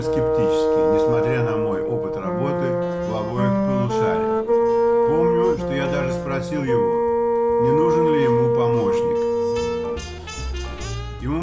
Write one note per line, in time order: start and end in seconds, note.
0.00 2.22 D#3
2.23 3.34 F3
3.35 3.87 G3
3.87 4.42 A3
4.46 5.56 A#3
5.56 6.65 F3
6.65 9.98 A#3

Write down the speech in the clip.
скептически, несмотря на мой опыт работы в обоих полушариях. Помню, что я даже спросил его, не нужен ли ему помощник. Ему